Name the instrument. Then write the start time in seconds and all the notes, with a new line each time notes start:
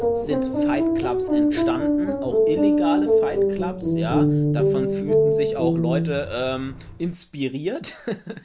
tuba
0.00 A#3
0.30 C4
0.53 D4
0.76 E4
1.02 F#4
1.27 D4
1.56 E4
1.79 D4
2.04 C#4
2.31 A3
2.56 D4
3.06 A3
3.34 G3
3.57 F#3
3.82 E3
4.10 D3
4.57 G3
5.07 A3
5.58 E3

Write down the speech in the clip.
sind Fight Clubs entstanden, auch illegale Fight Clubs, ja. Davon fühlten sich auch Leute ähm, inspiriert,